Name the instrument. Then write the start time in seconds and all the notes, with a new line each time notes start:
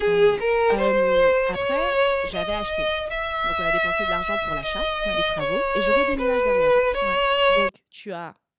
violin
0.00 G#4
0.40 A#4
0.77 C5
1.53 C#5
2.33 D#5
3.10 E5
4.62 D#5
5.39 C#5
6.18 B4
6.94 C#5